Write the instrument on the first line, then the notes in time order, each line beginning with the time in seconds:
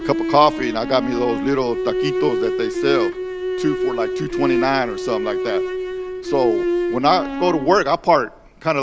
viola
0.00 E4
0.38 D#4
0.80 C#4
1.57 F#4
2.73 F4
3.12 F#4
4.30 F4
4.68 F#4
6.24 F4
7.00 C#4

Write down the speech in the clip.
cup of coffee and I got me those little taquitos that they sell, two for like 229 or something like that. So when I go to work, I park kind of